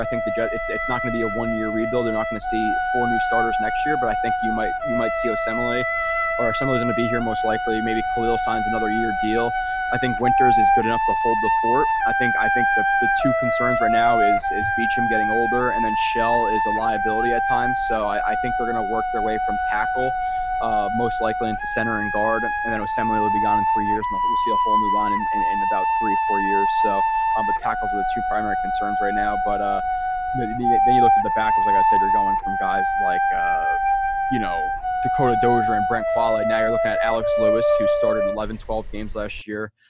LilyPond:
\new Staff \with { instrumentName = "flute" } { \time 4/4 \tempo 4 = 50 e''2 fis''2 | e''2 fis''2~ | fis''8 g''8 a''4 g''4 e''8 f''8 | g''4 a''4 g''4 fis''4~ |
fis''2 gis''4 a''4 | b''4 a''2 fis''4~ | fis''4. g''8 a''4 g''4~ | g''4 fis''4 e''4 d''4 | }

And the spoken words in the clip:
I think the Jet. It's it's not going to be a one year rebuild. They're not going to see four new starters next year. But I think you might you might see Osemele, or is going to be here most likely. Maybe Kalil signs another year deal. I think Winters is good enough to hold the fort. I think I think the the two concerns right now is is Beachum getting older, and then Shell is a liability at times. So I, I think they're going to work their way from tackle uh, most likely into center and guard. And then Osemele will be gone in three years, and you'll see a whole new line in, in, in about three, four years. So um, the tackles are the two primary concerns right now. But uh, then you looked at the backups, like I said, you're going from guys like, uh, you know, Dakota Dozier and Brent Qvale. Now you're looking at Alex Lewis, who started 11, 12 games last year.